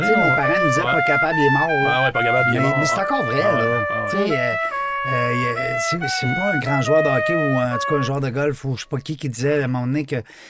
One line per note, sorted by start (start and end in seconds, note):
0.00 0.42 F5
0.42 0.85 D5
0.86 1.29 F5
1.30 1.68 A5
1.68 2.11 G5
2.14 2.56 F5
2.57 3.00 E5
3.00 4.29 D5
4.29 4.70 E5
4.70 5.55 C#5
5.55 5.97 E5
6.00 6.64 F#5
6.64 6.84 E5
6.84 7.70 D#5
7.70 8.13 C#5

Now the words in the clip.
Tu sais, là, nos parents nous disaient Ouais. pas capable, il est mort. là. Ah ouais, pas capable, il est mais, mort. mais c'est encore vrai, Ah ouais, là. ah ouais. Tu sais, euh, euh, c'est c'est pas un grand joueur de hockey ou en tout cas un joueur de golf ou je sais pas qui qui disait à un moment donné qu'il